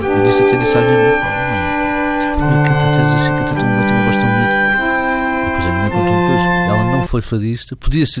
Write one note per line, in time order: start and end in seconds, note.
0.00 0.61 B3
0.00 4.73 D4
0.00 0.59 G4
0.00 2.36 G5
0.61 1.20 C4
0.61 1.20 A4
1.20 2.38 D4
1.20 2.38 B4
2.38 3.55 D3
2.38 3.54 C5
2.38 3.55 F#5
3.54 4.73 G3
3.54 4.72 B4
3.54 5.90 G5
4.73 5.91 C4
4.73 5.89 E4
4.73 7.07 C5
5.89 7.07 F3
5.89 7.07 F4
5.89 7.07 A5